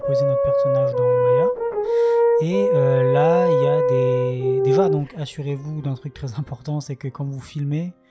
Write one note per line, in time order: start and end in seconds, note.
0.00 0.93 C#5
0.93 1.55 B4
1.56 1.72 A#4
1.72 1.84 G#4
1.84 2.47 A#4
2.51 4.38 B4
4.39 5.01 G4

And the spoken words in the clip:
poser notre personnage dans Maya. Et euh, là, il y a des... Déjà, donc assurez-vous d'un truc très important, c'est que quand vous filmez,